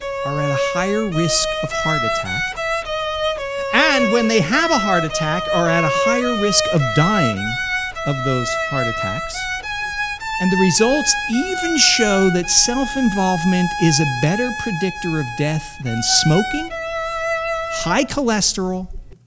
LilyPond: \new Staff \with { instrumentName = "violin" } { \time 4/4 \tempo 4 = 106 cis''2 dis''4 e''4 | fis''8 e''8 dis''4 cis''2 | e''4 dis''4 cis''4 dis''4 | e''4 fis''4 e''2~ |
e''8 fis''8 gis''4 a''4 gis''4 | fis''2 gis''2~ | gis''1 | fis''4. e''2~ e''8 | }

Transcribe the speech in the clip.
are at a higher risk of heart attack and when they have a heart attack, are at a higher risk of dying of those heart attacks. And the results even show that self involvement is a better predictor of death than smoking, high cholesterol,